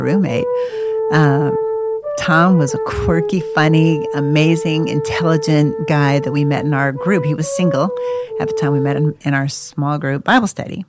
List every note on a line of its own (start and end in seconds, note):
0.00 0.22 A4
0.26 0.69 B4
0.69 2.03 A4
2.03 2.23 D5
2.23 2.46 C#5
2.46 2.68 B4
2.68 2.89 A4
2.89 3.34 G#4
3.36 6.94 A4
6.94 7.39 B4
7.40 7.85 C#5
7.85 8.27 B4
8.27 9.16 A4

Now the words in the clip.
roommate. Um, Tom was a quirky, funny, amazing, intelligent guy that we met in our group. He was single at the time we met him in our small group Bible study.